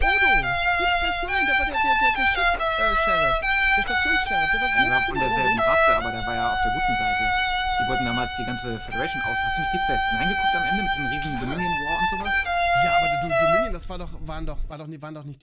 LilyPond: \new Staff \with { instrumentName = "violin" } { \time 4/4 \tempo 4 = 140 g''4 f''2 g''4 | a''4 g''8 f''8 e''2 | g''4 fis''4 g''2 | a''4 e''4 fis''2~ |
fis''1~ | fis''8. g''2.~ g''16~ | g''2. a''4~ | a''8 g''8 f''2 e''4 | }